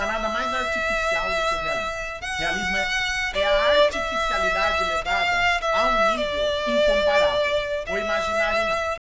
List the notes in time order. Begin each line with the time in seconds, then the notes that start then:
0.00 E5
2.21 F#5
3.34 D5
3.92 E5
5.05 F5
5.61 E5
6.17 D5
7.86 E5